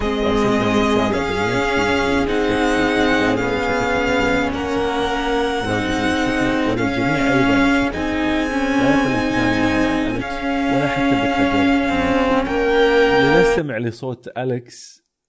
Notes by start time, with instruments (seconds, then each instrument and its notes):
0.00 cello G#3, viola C4, violin G#4 D#5
1.12 cello C#4, viola C#4, violin F5
2.26 cello C4, viola D#4, violin F#5
3.36 cello B3, viola C#4, violin F5
4.52 cello A#3, violin A#4 F#5
5.64 cello C4, viola D#4, violin G#4
6.76 viola C#4, cello C#4, violin F5
7.92 cello C4, viola D#4, violin G#5
8.51 viola C#4
9.07 viola D#4
10.14 viola C#4, cello C#4
10.20 violin F5
11.88 cello C4
12.45 cello A#3, violin A#4 G5